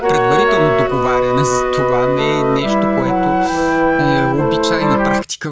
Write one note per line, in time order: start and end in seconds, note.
0.00 0.87 A#3
0.00 2.61 F#4
0.00 0.89 C#5
0.00 0.44 F#5
0.47 0.88 E5
0.88 2.16 B3
0.88 4.79 B4
0.88 2.60 D#5
2.16 2.60 A3
2.60 3.03 G3
2.60 5.22 E4
2.60 3.03 E5
3.03 3.47 F#3
3.03 3.47 F#5
3.47 4.37 E3
3.47 4.34 G5
4.36 4.78 A3
4.36 5.22 C5
4.78 5.22 G3
4.78 4.98 A4
4.98 5.20 G4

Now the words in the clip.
предварително договаряне за това. Не е нещо, което е обичайна практика